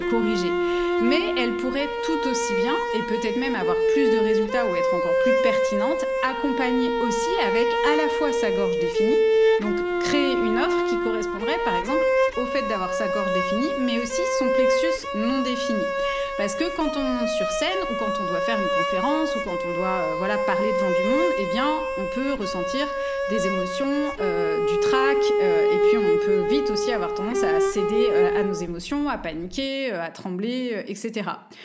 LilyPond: \new Staff \with { instrumentName = "violin" } { \time 4/4 \tempo 4 = 67 f'2 ais'2 | a'4 c''2 ais'4~ | ais'2 a'8. f'4~ f'16~ | f'8. ais'8 c''8 cis''2 c''16~ |
c''8. cis''2 dis''4 cis''16~ | cis''4.~ cis''16 c''2~ c''16~ | c''4 cis''2 gis'4~ | gis'2~ gis'8 g'8 gis'4 | }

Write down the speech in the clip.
corriger. Mais elle pourrait tout aussi bien, et peut-être même avoir plus de résultats ou être encore plus pertinente, accompagner aussi avec à la fois sa gorge définie, donc créer une offre qui correspondrait par exemple au fait d'avoir sa gorge définie, mais aussi son plexus non défini. Parce que quand on monte sur scène ou quand on doit faire une conférence ou quand on doit euh, voilà parler devant du monde, eh bien on peut ressentir des émotions, euh, du trac, euh, et puis on peut vite aussi avoir tendance à céder à nos émotions, à paniquer, à trembler, etc.